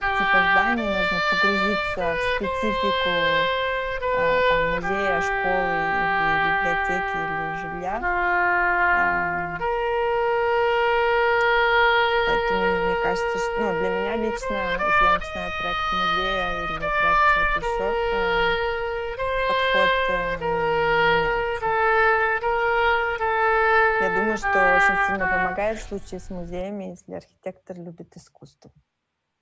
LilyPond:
\new Staff \with { instrumentName = "oboe" } { \time 4/4 \tempo 4 = 75 g'4 d''4. b'8 c''4~ | c''4 b'4 g'2~ | g'2 f'2 | ais'1~ |
ais'2 c''8 d''8 dis''4~ | dis''4 d''4 ais'2 | c''4. ais'4. a'4 | ais'4 a'4. g'4 fis'8 | }